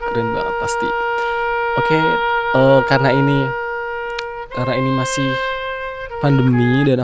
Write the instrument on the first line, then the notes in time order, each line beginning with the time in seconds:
oboe
0.00 A#4
4.50 C5
6.10 A#4
6.52 G#4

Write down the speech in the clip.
keren banget pasti. Oke okay, uh, eh, karena ini karena ini masih pandemi dan